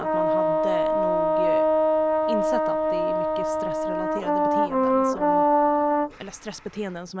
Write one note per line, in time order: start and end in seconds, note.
0.00 4.22 D#4
4.23 4.69 D4
4.69 5.16 C4
5.16 6.10 D4